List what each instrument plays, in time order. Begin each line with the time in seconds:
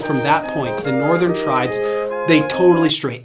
0.00 tuba D#4, trombone D#4, horn A#4, trumpet G5
0.22 tuba D4
0.42 tuba C4, horn D#5, trumpet G#5
0.61 tuba G#3, horn C5, trumpet G5
0.82 tuba A#3, trombone A#4, horn D5, trumpet F5
1.03 trombone G#4
1.24 tuba D#4, trombone G4, horn A#4, trumpet D#5
1.66 tuba G#3, trombone G#4, horn C5
2.09 trombone F4, trumpet G#5
2.27 tuba A#3
2.50 tuba C4, trombone D#4
2.69 tuba D4, trombone F4